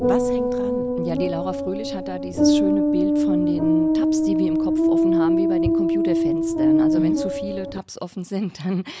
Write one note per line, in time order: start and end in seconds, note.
0.00 1.14 B3
1.14 2.34 C#4
2.37 3.57 D4
3.58 4.76 D#4
4.76 6.55 E4
6.55 7.13 D#4
7.13 7.73 C#4